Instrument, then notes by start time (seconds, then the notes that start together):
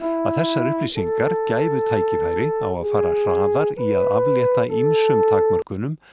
horn
0.00 E4
0.95 A4
2.80 G#4
3.76 B4
4.69 A4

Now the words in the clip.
að þessar upplýsingar gæfu tækifæri á að fara hraðar í að aflétta ímsum takmörkunum